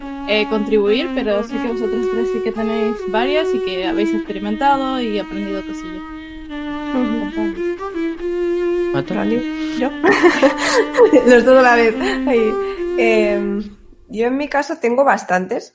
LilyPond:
\new Staff \with { instrumentName = "viola" } { \time 4/4 \tempo 4 = 141 cis'2 c'4 ais8 cis'8 | fis'2 gis'4 fis'4~ | fis'4 e'4 dis'2~ | dis'2.~ dis'16 d'8.~ |
d'4~ d'16 e'8 f'8 g'8 e'8 f'8.~ | f'4~ f'16 dis'2 d'8.~ | d'2. dis'8 d'8 | c'4 g'4 f'2 | }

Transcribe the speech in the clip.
eh, contribuir, pero sé que vosotros tres sí que tenéis varias y que habéis experimentado y aprendido cosillas. Uh ¿Yo? Los dos a la vez. Em, yo en mi caso tengo bastantes.